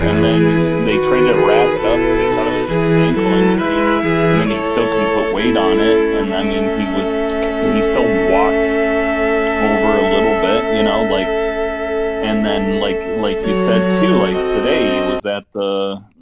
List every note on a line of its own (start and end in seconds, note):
0.00 0.90 E3
0.00 0.90 E4
0.00 0.88 G#4
0.00 3.58 B4
0.90 1.79 D#3
0.90 1.34 F#4
0.90 1.79 F#4
1.34 1.78 G#4
1.78 2.68 B2
1.78 2.25 E4
1.78 2.67 A4
2.25 2.67 D#4
2.67 3.12 E3
2.67 5.36 E4
2.67 3.13 G#4
3.14 3.60 F#3
3.14 3.57 A4
3.57 4.03 G#3
3.57 4.02 B4
3.57 4.45 E5
4.02 4.47 E3
4.02 4.47 G#4
4.45 13.43 A3
4.45 5.37 A4
4.45 5.35 C#5
5.37 13.43 C#4
5.37 6.26 E4
5.37 6.27 A4
6.27 15.20 A4
6.27 13.43 E5
13.43 14.33 F#3
13.43 15.20 F#4
13.43 14.32 C#5
14.32 15.20 C4
14.32 15.20 D#5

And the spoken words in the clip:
Yeah. And then they tried to wrap it up because they thought it was just an ankle injury, and then he still couldn't put weight on it. And I mean, he was he still walked over a little bit, you know, like. And then, like like you said too, like today he was at the